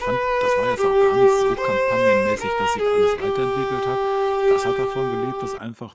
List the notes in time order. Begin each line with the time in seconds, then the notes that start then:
0.00 B4
0.77 G4
1.57 C5
2.40 A#4
2.78 G#4
3.20 G4